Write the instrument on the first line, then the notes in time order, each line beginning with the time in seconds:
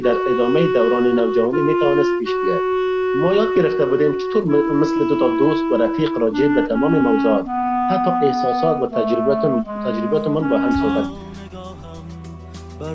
clarinet
0.00 F#4
1.49 F4
2.22 F#4
4.46 E4
6.30 D4
6.70 C#4
7.43 B3
8.90 A3
9.62 G#3
10.37 C#4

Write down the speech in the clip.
در ادامه دوران نوجوانی می توانست پیش بیاید. ما یاد گرفته بودیم چطور مثل دو تا دوست و رفیق راجع به تمام موضوعات حتی احساسات و تجربیات من با هم صحبت بر